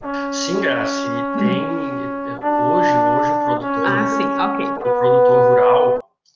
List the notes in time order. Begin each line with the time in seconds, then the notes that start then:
0.02 C#4
2.41 D4
3.60 C#4
4.80 B3